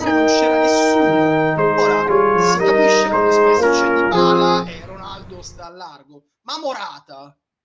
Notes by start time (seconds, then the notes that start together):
0.00 D#4 A#4 G5
1.05 D#3
1.56 G#3 G#4 C5
2.07 G3 F4 C#5
2.33 F3
2.56 G3 D#4 A#4 D#5
3.08 G#3 G#4 C5
3.56 A#3 C#4 F4 A#4
4.11 F3 C4 G#4